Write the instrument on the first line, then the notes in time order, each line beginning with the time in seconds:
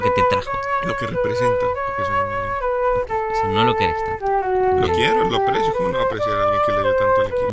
flute
0.00 B4
0.45 C#5
1.13 B4
1.74 C#5
2.60 B4
3.08 A4
4.20 G4
4.41 F#4
4.87 A4
5.32 G4
5.53 A4
5.73 B4
5.91 C5
6.18 D5
6.83 C5
7.29 B4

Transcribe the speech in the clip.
que te trajo. Lo que representa, para que suene más lindo. Ok, O sea, no lo querés tanto. Lo Eh, quiero, lo aprecio. ¿Cómo no apreciar a alguien que le dio tanto al equipo?